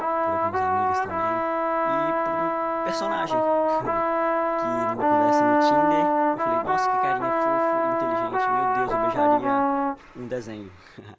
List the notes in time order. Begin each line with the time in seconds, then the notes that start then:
0.00 E4
0.53 F#4
1.09 E4
3.29 D#4
3.86 E4
5.00 D4
6.37 E4
6.67 F#4
7.20 E4
8.33 F#4
8.89 E4
9.15 D4
9.41 C#4